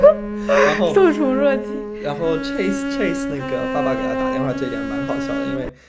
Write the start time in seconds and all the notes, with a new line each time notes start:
0.00 G#3
2.23 C#4
3.39 C4
4.50 C#4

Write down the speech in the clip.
然后受宠若惊。然后 Chase Chase 那个爸爸给他打电话，这一点蛮好笑的，因为